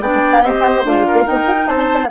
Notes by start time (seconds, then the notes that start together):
0.00 B3 D4 D5 G5
0.42 C4 G4 C5 D#5
0.83 D4 F4 F5
1.06 A#4
1.26 D#4 G5
1.67 C4 C5 A5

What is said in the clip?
nos está dejando con el precio justamente la